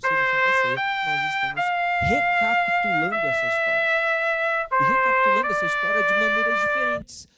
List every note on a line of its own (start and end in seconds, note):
0.03 0.76 C5
0.76 1.54 G5
1.56 3.11 F5
3.11 4.66 E5
4.71 5.43 C5
5.43 6.99 D5